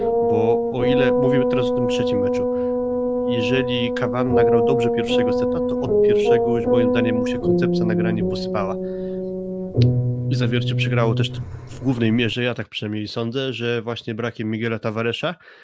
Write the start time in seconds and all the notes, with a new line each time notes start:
0.00 A#3
0.79 B3
4.30 A#3
5.08 B3
5.87 G#3
6.24 A#3
6.64 B3
7.42 F3
8.19 F#3
9.76 B2